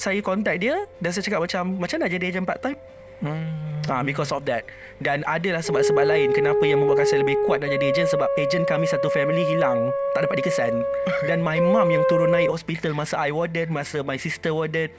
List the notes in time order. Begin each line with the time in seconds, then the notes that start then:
0.00 C5
5.64 G#4
7.64 C#5
11.54 C5